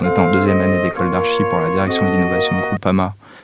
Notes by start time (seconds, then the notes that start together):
0.00 A3 C4 C5 F5
0.47 D#5
0.94 A#3 F4 A#4 C#5
1.85 C4 F#4 A4 D#5
2.30 A#3 A#4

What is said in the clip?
on était en deuxième année d'école d'archi pour la direction de l'innovation de Groupama,